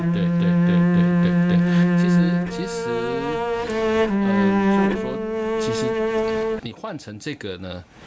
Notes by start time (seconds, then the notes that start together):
0.00 F3
2.47 A#3
3.67 A3
4.08 G3
4.93 A3